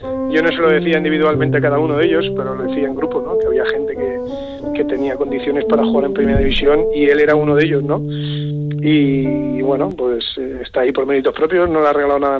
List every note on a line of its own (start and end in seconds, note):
0.02 0.63 C4
0.63 1.29 F3
1.32 1.98 C3
1.99 2.60 G3
2.60 2.93 C4
2.98 3.28 B3
3.28 3.94 A3
3.96 4.28 B3
4.28 4.61 C#4
4.62 4.95 D4
4.95 5.27 C#4
5.27 5.59 B3
5.59 5.92 A3
5.92 6.58 G3
6.60 7.26 A3
7.26 9.23 D3
9.24 9.90 D4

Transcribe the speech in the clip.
yo no se lo decía individualmente a cada uno de ellos, pero lo decía en grupo, ¿no? Que había gente que que tenía condiciones para jugar en primera división y él era uno de ellos, ¿no? Y bueno, pues eh, está ahí por méritos propios, no le ha regalado nada a